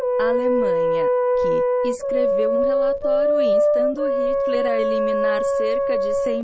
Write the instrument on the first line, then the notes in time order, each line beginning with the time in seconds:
horn
0.00 B4
1.99 C#5
3.01 D5
3.96 C#5